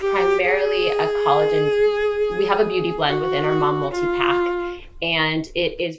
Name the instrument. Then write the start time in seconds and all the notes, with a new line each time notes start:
violin
0.00 G4
0.43 G#4
3.08 F#4
3.91 F4